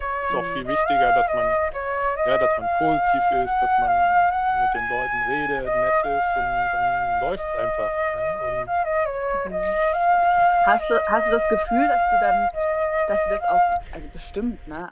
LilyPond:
\new Staff \with { instrumentName = "flute" } { \time 4/4 \tempo 4 = 139 cis''4. dis''8 f''4 dis''4 | cis''4 dis''4 f''2 | fis''4 f''4 fis''4 gis''4~ | gis''4 dis''4 f''2~ |
f''4 dis''2. | f''8 dis''8 cis''4 dis''4 f''4~ | f''4 dis''2 f''4~ | f''4 dis''2 f''4 | }